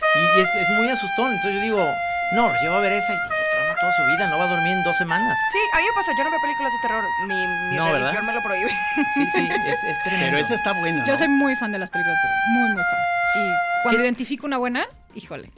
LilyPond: \new Staff \with { instrumentName = "trumpet" } { \time 4/4 \tempo 4 = 136 dis''4 f''4 g''2 | f''2.~ f''8 dis''8~ | dis''8 f''4 g''2 a''8~ | a''8 ais''2.~ ais''8~ |
ais''8 gis''2.~ gis''8~ | gis''1~ | gis''2. g''4~ | g''4 f''2. | }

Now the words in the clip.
Y, y es, es muy asustón. Entonces yo digo, no, lo llevo a ver esa y pues lo trauma toda su vida. No va a dormir en dos semanas. Sí, a mí me pasa, yo no veo películas de terror, mi, mi No, me lo prohíbe. Sí, sí, es, es tremendo. Pero esa está buena, ¿no? Yo soy muy fan de las películas de terror, muy, muy fan. Y cuando ¿Qué- identifico una buena, híjole.